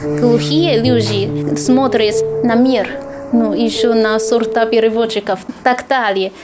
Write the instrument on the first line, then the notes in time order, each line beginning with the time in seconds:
tuba
0.00 D3
0.83 A2
1.24 D3
1.63 G#3
2.09 A3
2.47 B3
2.89 C#4
3.30 D4
3.74 A3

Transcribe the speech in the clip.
глухие люди смотрят на мир ну, еще на сорта переводчиков так далее.